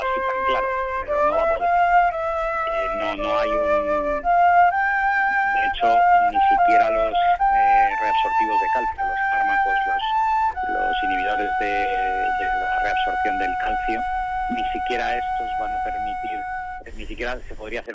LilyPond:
\new Staff \with { instrumentName = "flute" } { \time 4/4 \tempo 4 = 114 c''2 d''8 e''8 f''4 | e''2 d''2 | f''4 g''2 f''4 | g''8 f''8 e''8 f''8 g''4 a''4~ |
a''4 g''2 a''4 | fis''1~ | fis''1~ | fis''1 | }